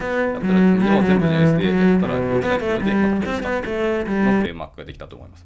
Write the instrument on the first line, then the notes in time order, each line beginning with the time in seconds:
cello
0.00 B3
0.42 F#3
0.81 G3
1.00 F#3
1.20 E3
1.63 F#3
2.03 B2
2.42 B3
2.60 A3
2.81 G3
3.25 C4
3.42 B3
3.65 A3
4.06 G3